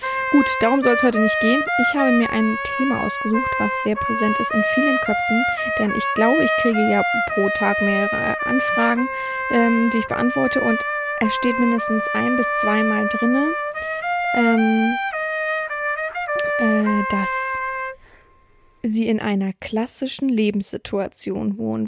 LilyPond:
\new Staff \with { instrumentName = "trumpet" } { \time 4/4 \tempo 4 = 107 c''4. d''8 dis''4 f''8 dis''8 | cis''2 c''4 cis''4 | dis''4 f''4 dis''8 cis''8 dis''4 | f''4 dis''2 d''4 |
c''2 d''2 | c''4 d''2.~ | d''8 dis''8 f''4 g''4 dis''4 | d''8 dis''16 f''16 d''4 c''2 | }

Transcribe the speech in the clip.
Gut, darum soll es heute nicht gehen. Ich habe mir ein Thema ausgesucht, was sehr präsent ist in vielen Köpfen, denn ich glaube, ich kriege ja pro Tag mehrere Anfragen, ähm, die ich beantworte und es steht mindestens ein bis zweimal drinne, ähm, äh, dass sie in einer klassischen Lebenssituation wohnen.